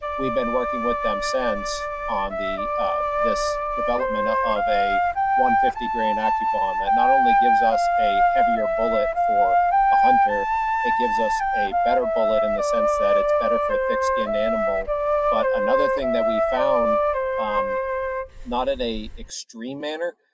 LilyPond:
\new Staff \with { instrumentName = "flute" } { \time 4/4 \tempo 4 = 105 d''1 | e''8 d''2~ d''8 c''4 | f''4 g''4 a''2 | g''4. f''4. e''4 |
f''4 g''4 a''2 | g''8 f''8 e''4 d''2 | c''4 e''4 d''4 c''4 | e''4 d''4 c''2 | }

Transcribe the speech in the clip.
we've been working with them since on the uh, this development of a 150 grain AccuBond that not only gives us a heavier bullet for a hunter, it gives us a better bullet in the sense that it's better for a thick skinned animal. But another thing that we found, um, not in a extreme manner,